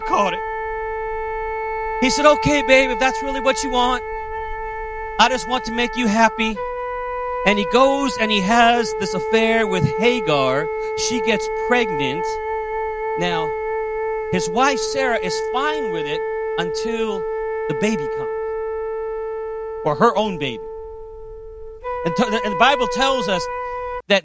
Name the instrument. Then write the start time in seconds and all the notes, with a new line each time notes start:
flute
0.00 A4
6.54 B4
8.73 A4
21.82 B4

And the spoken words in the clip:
caught it. He said, Okay, babe, if that's really what you want, I just want to make you happy. And he goes and he has this affair with Hagar. She gets pregnant. Now, his wife Sarah is fine with it until the baby comes, or her own baby. And, and the Bible tells us that